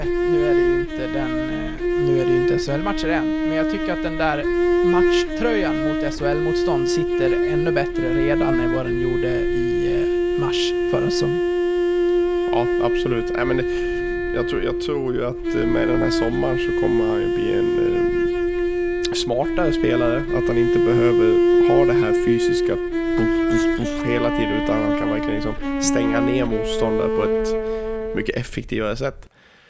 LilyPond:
\new Staff \with { instrumentName = "viola" } { \time 4/4 \tempo 4 = 68 f'4 dis'4 f'4 dis'4~ | dis'4 f'4 dis'4 f'4~ | f'4 e'4 f'2~ | f'1~ |
f'4. e'4 f'4.~ | f'2 e'4 f'4~ | f'2 e'4 d'4~ | d'4 cis'4 a2 | }